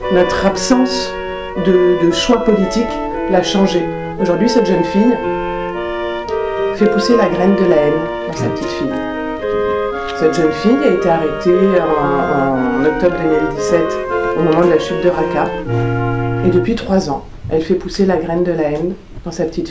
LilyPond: <<
  \new Staff \with { instrumentName = "clarinet" } { \time 4/4 \tempo 4 = 115 d''4 cis''2 d''4 | e''2 b'2 | c''2. d''4 | dis''4 f''8 dis''8 d''2 |
dis''2. f''4~ | f''4 dis''2 f''4 | fis''4 f''4 dis''4 f''8 dis''8 | cis''4 c''4 ais'2 | }
  \new Staff \with { instrumentName = "flute" } { \time 4/4 b'4 ais'2 b'4~ | b'4 a'4. gis'4. | a'2. ais'4~ | ais'4 c''4 ais'2~ |
ais'4 gis'8 ais'8 c''4 cis''4~ | cis''2 c''2 | ais'4 gis'8 ais'8 c''2~ | c''8 ais'4 a'8 f'2 | }
  \new Staff \with { instrumentName = "clarinet" } { \time 4/4 fis'1 | e'1~ | e'2 f'2 | g'4 f'2. |
g'8 f'8 dis'4 gis'2 | ais'2 gis'2 | cis'8 dis'8 f'8 g'8 gis'8 fis'8 f'4~ | f'8 fis'8 f'8. dis'16 cis'2 | }
  \new Staff \with { instrumentName = "tuba" } { \time 4/4 b4 fis2 b4 | cis'8 b8 cis'8 d'8 e'4 e4 | a2 f4 ais4 | a8 g8 a4 ais2 |
dis'8 cis'8 c'4 gis4 cis'8 c'8 | ais8 gis8 g4 gis4 f4 | ais8 c'8 cis'4 gis4 a4 | ais4 f4 ais,2 | }
>>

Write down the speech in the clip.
Notre absence de, de choix politique l'a changé. Aujourd'hui, cette jeune fille fait pousser la graine de la haine dans sa petite fille. Cette jeune fille a été arrêtée en, octobre 2017 au moment de la chute de Raqqa. Et depuis trois ans, elle fait pousser la graine de la haine dans sa petite